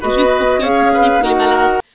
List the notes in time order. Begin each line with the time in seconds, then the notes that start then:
0.00 B3 F#4 B4 D#5
0.59 C#4 G#4 C#5 F5
0.93 B4
1.20 D#4 F#4 A#4 F#5